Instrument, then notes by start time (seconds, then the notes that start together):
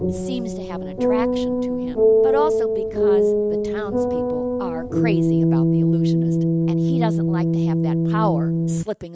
tuba
0.00 F#3
0.98 B3
1.95 A3
2.93 G#3
3.91 B3
4.92 E3